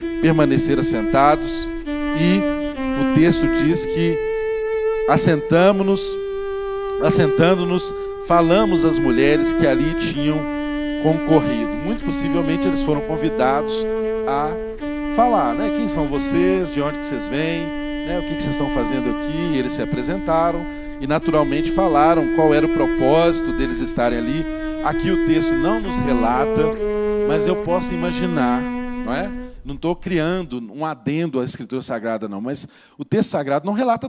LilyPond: \new Staff \with { instrumentName = "viola" } { \time 4/4 \tempo 4 = 65 e'2 d'4 c'8 e'8 | a'2 g'2~ | g'4 e'2 d'4~ | d'4 cis'4 a2 |
d'4. cis'8 d'2~ | d'2. e'4~ | e'2 dis'4 e'4 | b8 a8 gis4 b2 | }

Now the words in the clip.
permaneceram sentados, e o texto diz que assentamos-nos, assentando-nos, falamos às mulheres que ali tinham concorrido. Muito possivelmente eles foram convidados a falar, né? Quem são vocês? De onde que vocês vêm? Né? O que, que vocês estão fazendo aqui? E eles se apresentaram e naturalmente falaram qual era o propósito deles estarem ali. Aqui o texto não nos relata, mas eu posso imaginar, não é? Não estou criando um adendo à Escritura Sagrada, não, mas o texto sagrado não relata